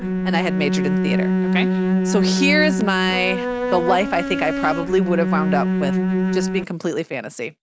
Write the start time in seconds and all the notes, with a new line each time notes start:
0.00 F#3
3.11 B3
3.98 C#4
4.87 F#3